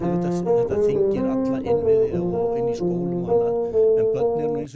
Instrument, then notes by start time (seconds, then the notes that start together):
tuba
0.00 F3
0.45 A#3
0.70 G#3
0.93 G3
1.15 C4
1.66 A#3
1.83 A3
2.12 F3
2.32 A#3
2.80 F3
3.27 A#3
3.71 A3
4.18 A#3